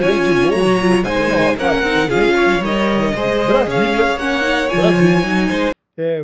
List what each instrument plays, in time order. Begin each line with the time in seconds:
0.00 cello C#4, viola F4, violin C#5 G#5
0.51 cello F#3, viola F#4, violin A#5
0.79 viola F4
1.03 cello G#3, viola D#4, violin C5 G#5
1.57 cello A#3, viola C#4, violin A#4 F#5
1.82 cello C4, viola D#4
2.09 cello C#4, viola F4, violin G#4 F5
2.34 violin C#5
2.59 cello G3, viola A#4, violin D#5
3.14 cello G#3, viola G#4, violin C5
3.66 cello C#4, violin C#5 F5
4.16 cello A#3, viola C#4, violin F#5
4.41 viola D#4
4.69 cello F3, viola F4, violin G#5
5.22 cello F#3, viola D#4
5.48 cello G#3, violin C5